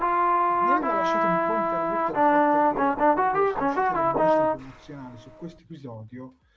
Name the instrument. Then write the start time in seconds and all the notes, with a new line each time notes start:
trombone
0.00 F4
0.81 E4
2.14 D4
2.77 C#4
2.99 D4
3.16 F#4
3.34 G4
3.59 C#4
3.76 F#4
3.94 E4
4.17 D#4